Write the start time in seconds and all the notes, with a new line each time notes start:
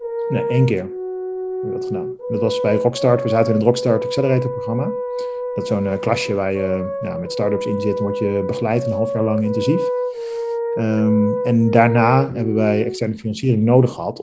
0.00 A#4
0.74 F#4
2.19 B4
2.91 C#5
3.64 B4
6.53 C#5
7.24 B4
8.72 C#5
9.42 B4
10.14 A#4
10.86 B4
11.57 A#4
12.30 F#4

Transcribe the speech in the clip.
Nee, één keer hebben we dat gedaan. Dat was bij Rockstart. We zaten in het Rockstart Accelerator programma. Dat is zo'n uh, klasje waar je nou, met startups in zit. Dan word je begeleid een half jaar lang intensief. Um, en daarna hebben wij externe financiering nodig gehad